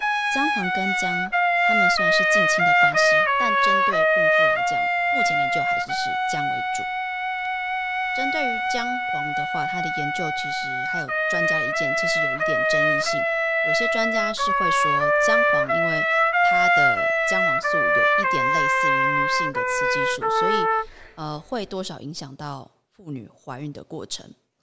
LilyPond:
\new Staff \with { instrumentName = "trumpet" } { \time 4/4 \tempo 4 = 92 gis''4 fis''4 f''4 dis''4 | f''8 dis''8 cis''4 dis''4 f''4~ | f''4 fis''2.~ | fis''1~ |
fis''4 dis''4 e''4 dis''4 | e''2 cis''4 d''4 | e''4 f''4 e''4 d''4 | c''2 b'4 a'4 | }